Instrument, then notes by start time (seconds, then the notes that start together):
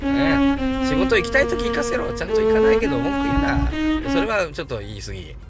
viola
0.02 C#4
0.57 C4
1.12 A#3
2.29 A3
2.82 C#4
3.71 D#4
4.04 C#4